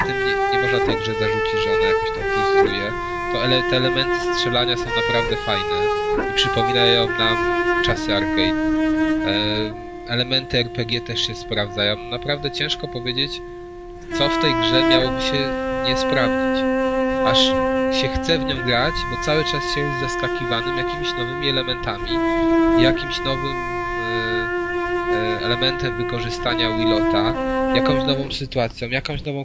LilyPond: \new Staff \with { instrumentName = "cello" } { \time 4/4 \tempo 4 = 68 g'4 a'4. g'8 f'4~ | f'4. ais'8 gis'4 g'4 | f'4 dis'2 f'4~ | f'1 |
e'4 c'2.~ | c'4 f'2.~ | f'4 e'4 f'2~ | f'2 e'4 c'4 | }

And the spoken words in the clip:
tym nie, nie można tej grze zarzucić, że ona jakoś tam frustruje. To ele, te elementy strzelania są naprawdę fajne i przypominają nam czasy arcade. E, elementy RPG też się sprawdzają. Naprawdę ciężko powiedzieć, co w tej grze miałoby się nie sprawdzić. Aż się chce w nią grać, bo cały czas się jest zaskakiwanym jakimiś nowymi elementami, jakimś nowym e, elementem wykorzystania Willota, jakąś nową sytuacją, jakąś nową